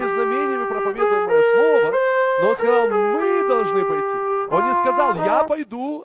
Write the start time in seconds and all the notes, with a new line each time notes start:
0.00 G4
0.97 G#4
1.28 A#4
1.92 C5
2.58 A#4
2.91 G#4
3.19 G4
4.51 F4
5.17 D#4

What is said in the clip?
и знамениями проповедуемое слово. Но Он сказал, мы должны пойти. Он не сказал, я пойду,